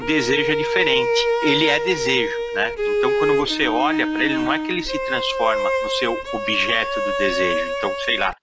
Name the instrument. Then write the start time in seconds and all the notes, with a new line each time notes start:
violin
0.00 A#4
2.76 G#4
3.47 D#4
4.87 C5
6.24 C#5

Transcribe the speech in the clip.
desejo é diferente. Ele é desejo, né? Então, quando você olha para ele, não é que ele se transforma no seu objeto do desejo. Então, sei lá,